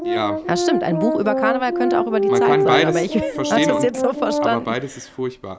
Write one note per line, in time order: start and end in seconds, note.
0.00 0.19 F4
0.19 0.40 D#4
0.44 0.85 F4
0.85 1.22 D#4
1.22 1.63 C4
1.67 2.08 F4
2.08 2.85 G4
2.85 3.06 F4
3.09 3.29 D#4
3.33 3.92 D4
3.92 4.12 C4
4.15 4.56 D4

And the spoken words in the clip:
Ja, Ja, stimmt. Ein Buch über Karneval könnte auch über die man Zeit kann sein, beides aber ich verstehen. habe das jetzt so aber verstanden. beides ist furchtbar.